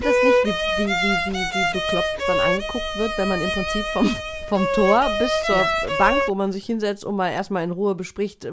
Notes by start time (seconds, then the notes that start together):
0.02 B4
0.44 D#5
0.86 F5
1.33 F#5
1.52 F5
1.73 D#5
2.19 C#5
2.59 D#5
4.55 C#5
5.01 D#5
5.43 E5
5.87 C#5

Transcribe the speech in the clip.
das nicht, wie, wie, wie, wie, wie bekloppt man angeguckt wird, wenn man im Prinzip vom, vom Tor bis zur Bank, wo man sich hinsetzt und mal erstmal in Ruhe bespricht,